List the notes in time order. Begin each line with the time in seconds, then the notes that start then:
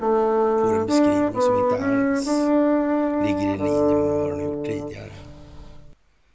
0.00 A3
0.86 D4
1.34 B3
1.77 C#4
2.24 D4
3.57 D3